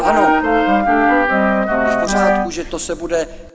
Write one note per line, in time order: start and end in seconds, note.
0.00 0.84 D#4
0.00 0.42 D#4
0.00 0.42 A#4
0.00 0.41 G5
0.42 0.62 A3
0.42 0.83 C5
0.42 1.27 F5
0.66 0.86 G3
0.84 1.07 A3
0.84 1.25 D4
0.84 1.66 G4
1.07 1.27 B3
1.27 1.67 G3
1.27 1.68 C4
1.27 2.09 D#5
1.66 2.06 C3
1.66 2.08 A3
1.66 2.06 F#4
2.06 2.47 G3
2.06 2.49 B3
2.06 2.47 G4
2.06 2.50 D5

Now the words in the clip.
ano, je v pořádku, že to se bude